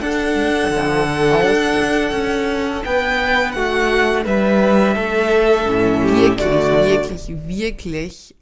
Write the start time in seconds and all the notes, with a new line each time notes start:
0.00 D4 A4 F#5
0.70 D3
1.42 D4
2.11 C#4
2.84 B3 B4 G5
3.51 A3 F#4 F#5
4.24 G3 B4 E5
4.94 A3 A4
5.66 A2 C#4
6.02 G4
6.37 D3 A3 F#4 D5